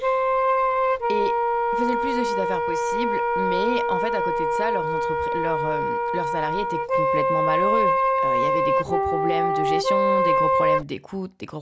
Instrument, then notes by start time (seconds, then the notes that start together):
saxophone
0.00 C5
0.99 A#4
6.88 C5
8.85 G4
9.82 C5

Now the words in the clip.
et faisaient le plus de chiffre d'affaires possible, mais en fait, à côté de ça, leurs, leurs, euh, leurs salariés étaient complètement malheureux. Euh, il y avait des gros problèmes de gestion, des gros problèmes d'écoute, des gros